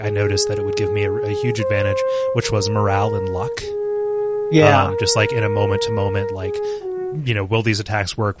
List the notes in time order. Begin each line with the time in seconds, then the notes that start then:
0.00 G#4
1.58 C5
2.41 A#4
3.60 G#4
4.80 A#4
6.40 G#4
6.80 F#4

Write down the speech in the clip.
I noticed that it would give me a, a huge advantage, which was morale and luck. Yeah. Um, just like in a moment to moment, like you know, will these attacks work?